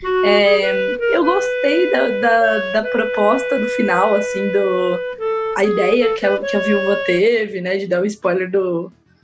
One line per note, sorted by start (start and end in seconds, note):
0.02 0.42 F#4
0.43 0.62 G#4
0.62 0.99 B4
0.99 1.19 A#4
1.21 2.40 B4
2.40 2.80 C#5
2.82 5.18 B4
5.18 5.58 A4
5.61 5.98 G#4
5.98 6.18 A4
6.21 6.41 B4
6.41 7.21 C#5